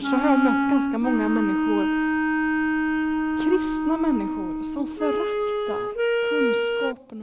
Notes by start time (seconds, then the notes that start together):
0.00 C#4
1.00 D#4
4.97 G#4
5.95 A#4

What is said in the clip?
så har jag mött ganska många människor, kristna människor, som föraktar kunskapen